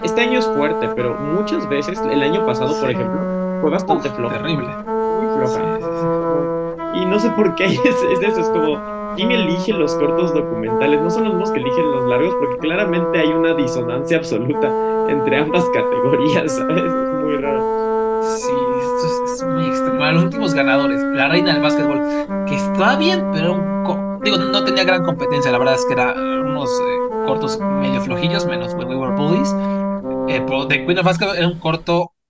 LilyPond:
\new Staff \with { instrumentName = "bassoon" } { \time 4/4 \tempo 4 = 62 a4 gis4 a4 fis4 | gis4 a4 e4 e'4 | b8 a8 gis8 fis8 e4 a4 | b4 e2 a4 |
b4 c'4 a4 b4 | c'4 cis'4 d'4 g4~ | g4 c'4 b4 c'8 b8 | a8 g8 f4 g4 c4 | }